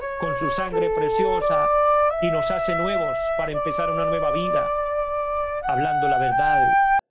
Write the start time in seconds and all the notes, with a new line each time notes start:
0.00 C#5
0.72 A4
1.40 D5
2.10 E5
3.52 D5
5.62 F#5
6.31 G5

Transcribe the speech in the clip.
con su sangre preciosa y nos hace nuevos para empezar una nueva vida, hablando la verdad,